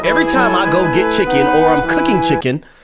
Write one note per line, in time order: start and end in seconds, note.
0.00 0.30 E3
0.00 1.23 E4
0.00 0.33 G#4
0.00 1.23 G#5
0.33 0.62 F#3
0.33 0.63 A4
0.62 0.91 G#3
0.62 2.41 B4
0.91 1.21 A3
1.24 1.82 B3
1.24 1.83 D#4
1.24 1.84 F#5
1.82 2.41 E3
1.82 2.41 E4
1.82 2.41 G#5